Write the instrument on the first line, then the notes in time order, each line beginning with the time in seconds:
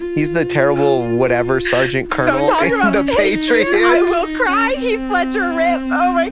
viola
0.00 F4
2.09 D#4
2.61 C#4
3.17 D#4
3.66 F4
4.21 D#4
4.45 C#4
4.74 C4